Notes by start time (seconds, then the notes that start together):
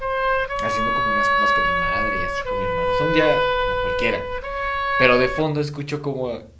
0.00 C5
0.48 C#5
2.45 B4
4.42 C#5